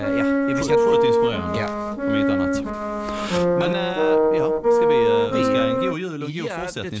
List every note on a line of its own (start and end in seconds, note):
0.00 0.66 C#4
0.67 1.32 A#3
1.32 1.96 G#3
1.96 2.62 C#4
2.64 3.29 G#3
3.29 3.94 F3
3.94 4.60 D#3
4.62 5.28 A#3
5.30 5.94 C4